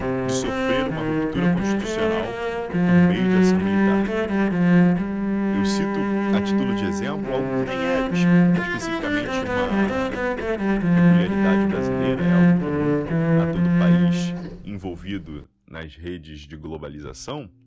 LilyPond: \new Staff \with { instrumentName = "cello" } { \time 4/4 \tempo 4 = 133 c4 c'4 dis4 f8 g8 | a4 ais4 f4 fis4 | g4 a8 g8 f4 g4~ | g1 |
c4 c'4 f4 f'8 e'8 | d'8 c'8 b8 g8 c'8 b8 a8 g8 | f4 g4 c4 f4 | d4 e4 f2 | }